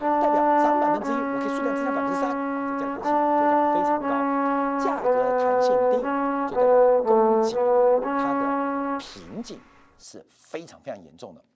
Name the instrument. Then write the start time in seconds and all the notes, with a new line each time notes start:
trombone
0.00 D4
1.00 C#4
3.03 D4
4.00 C#4
5.02 B3
6.02 C#4
6.54 B3
7.03 A3
7.51 B3
8.03 C#4